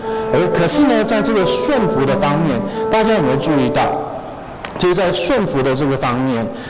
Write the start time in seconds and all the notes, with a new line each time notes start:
0.00 A3
0.69 D4
1.04 C#4
1.36 B3
1.70 A3
2.05 G3
2.71 A3
3.38 D3